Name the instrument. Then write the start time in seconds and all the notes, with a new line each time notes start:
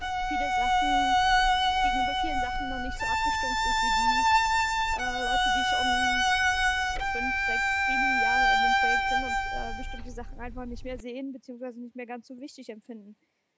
violin
0.00 F#5
2.99 A5
4.98 F#5
6.99 G5